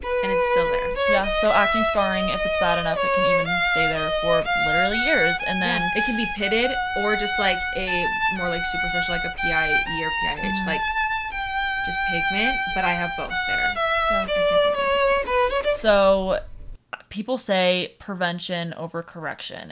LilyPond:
\new Staff \with { instrumentName = "violin" } { \time 4/4 \tempo 4 = 122 b'2 cis''8 dis''8 e''4 | dis''2 cis''4 f''4 | dis''4 f''4 fis''4 gis''4~ | gis''4 fis''2. |
a''4 fis''2 g''4 | ais''4 a''2 g''4~ | g''2. fis''4 | e''4 d''4 cis''4 b'8 cis''16 d''16 | }